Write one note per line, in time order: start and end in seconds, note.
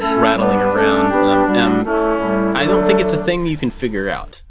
0.00 0.35 A3
0.00 0.37 C#4
0.00 0.37 E4
0.00 0.37 A4
0.35 0.71 G3
0.35 0.73 B3
0.35 1.84 D4
0.35 0.76 B4
0.73 1.10 A3
0.73 1.11 C#4
0.73 1.09 A4
1.09 1.47 B3
1.09 1.84 D4
1.09 1.46 G4
1.46 1.83 G3
1.46 1.83 F#4
1.83 2.18 A3
1.83 2.21 A3
1.83 2.56 C#4
1.83 2.59 E4
2.18 2.54 A2
2.18 2.57 G3
2.56 3.31 D3
2.56 3.31 F#3
2.56 3.29 A3
2.56 3.32 D4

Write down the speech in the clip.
rattling around, and I'm um, I don't think it's a thing you can figure out.